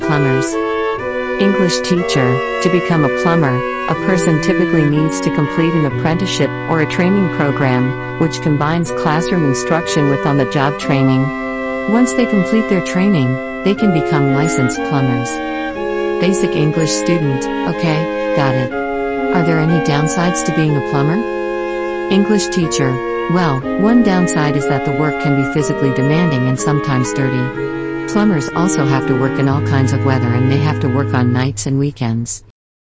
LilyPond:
<<
  \new Staff \with { instrumentName = "trumpet" } { \time 4/4 \tempo 4 = 61 b'8 cis''8 d''4 e''4 d''8 cis''8 | d''4 cis''4 b'2~ | b'4 d''2 e''4~ | e''2 f''4 g''4 |
gis''2. f''4 | g''4 gis''2 cis''4 | dis''4 f''4 dis''4 cis''8 b'8 | ais'2 gis'2 | }
  \new Staff \with { instrumentName = "violin" } { \time 4/4 g'8 a'8 b'4 cis''4 b'4~ | b'4 ais'4 fis'2~ | fis'4 b'2 c''4~ | c''2 gis'4 cis''4~ |
cis''4 c''8 ais'8 c''4 gis'4 | cis''4 c''2 ais'4 | gis'2 ais'4 gis'4~ | gis'4 g'4 dis'2 | }
  \new Staff \with { instrumentName = "viola" } { \time 4/4 e'4 fis'4 g'8 fis'4. | g'8 e'8 cis'8 d'16 e'16 d'2~ | d'4 fis'4 g'2~ | g'2 f'8 dis'8 cis'8 dis'8 |
f'4 dis'8 cis'8 dis'4 cis'4~ | cis'8 dis'8 f'2. | dis'4 cis'4 ais4 dis'4 | e'4 dis'8 cis'8 b2 | }
  \new Staff \with { instrumentName = "tuba" } { \time 4/4 e'4 b4 ais4 b4 | e4 fis4 b,2~ | b,4 b4 g4 c'4~ | c'2 cis'8 c'8 ais4 |
gis2. cis'8 c'8 | ais4 gis2 ais4 | c'4 cis'4 g4 gis4 | cis4 dis4 gis,2 | }
>>